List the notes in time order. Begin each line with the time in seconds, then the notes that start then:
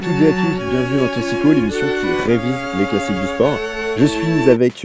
0.00 F#3 F#4 C#5 A5
0.57 C#4 G#5
1.18 F4
1.68 D4 F#4 A4 F#5
2.02 B4
2.27 C#4 G#4 C#5 F5
3.41 A3 A4 F#5
3.99 E4 A5